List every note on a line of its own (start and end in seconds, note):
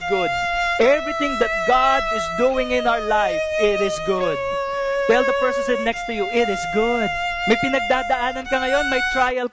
0.00 0.81 F5
0.81 2.50 E5
2.53 4.20 D#5
4.20 5.89 C#5
5.92 8.44 F5
8.44 9.29 F#5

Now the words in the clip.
good. Everything that God is doing in our life, it is good. Tell the person sitting next to you, it is good. May pinagdadaanan ka ngayon, may trial